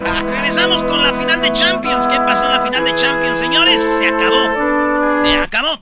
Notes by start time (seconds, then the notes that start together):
0.00 E3 G#3 B3 E4
1.38 A3
1.81 G#3 B3 E4 B4
2.71 E3 E4 G#4
3.65 A3 A4 C5
4.54 B3 D4 D5
5.00 G#4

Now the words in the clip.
Regresamos con la final de Champions. ¿Qué pasó en la final de Champions, señores? Se acabó. Se acabó.